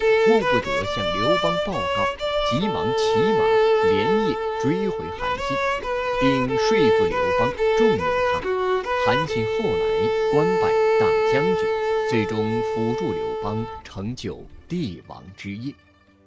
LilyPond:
\new Staff \with { instrumentName = "violin" } { \time 4/4 \tempo 4 = 139 a'4 b'8 cis''8 d''2 | cis''4 d''4 a'2~ | a'1 | b'8 cis''4 b'4. a'4~ |
a'8 b'4 a'4 b'4 fis'8~ | fis'8 b'4 a'2~ a'8~ | a'1~ | a'1 | }